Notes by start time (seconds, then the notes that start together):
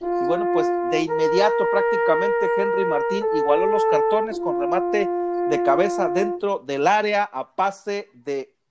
0.01 F4
1.07 A#4
3.21 A4
4.31 F4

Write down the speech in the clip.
Y bueno, pues de inmediato prácticamente Henry Martín igualó los cartones con remate de cabeza dentro del área a pase de